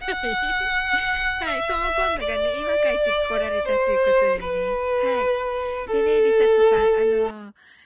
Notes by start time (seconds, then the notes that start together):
0.00 F#5
1.45 E5
2.20 D5
3.65 C5
4.41 B4
5.86 A4